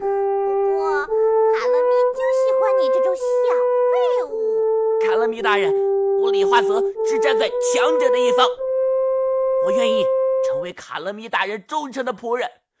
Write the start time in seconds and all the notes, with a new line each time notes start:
0.00 G4
1.08 A4
1.60 B4
2.14 C5
3.19 B4
4.29 A4
5.39 G4
6.94 A4
7.47 B4
8.57 C5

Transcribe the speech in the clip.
不过，卡乐咪就喜欢你这种小废物。卡乐咪大人，我李花泽只站在强者的一方，我愿意成为卡乐咪大人忠诚的仆人。